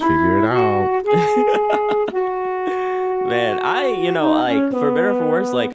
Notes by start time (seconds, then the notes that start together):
0.00 E4
0.50 F#4
1.03 G#4
2.10 F#4
4.18 D#4
4.46 C#4
4.71 B3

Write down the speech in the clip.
Figure it out. Man, I you know like for better or for worse, like